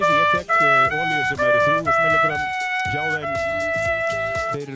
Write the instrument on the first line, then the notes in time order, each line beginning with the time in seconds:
trumpet
0.00 D5
0.48 E5
0.90 F#5
1.37 D5
1.85 E5
2.29 F#5
3.21 E5